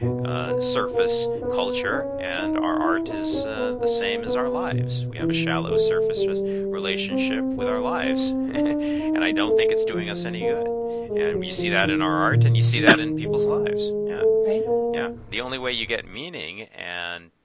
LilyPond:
\new Staff \with { instrumentName = "tuba" } { \time 4/4 \tempo 4 = 127 b,4 b4 ais4 b4 | cis'4 dis'4 e'8 dis'8 cis'8 b8 | ais4 b4 b,4 e4 | a4 g2 c'4 |
b4 c'4 d'4 dis'4 | a4 f4 ais4. gis8 | fis8 f8 dis4 ais,4 dis4 | gis2 a4 ais4 | }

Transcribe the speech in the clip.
uh, surface culture, and our art is uh, the same as our lives. We have a shallow surface relationship with our lives, and I don't think it's doing us any good. And you see that in our art, and you see that in people's lives. Yeah. Right. Yeah. The only way you get meaning and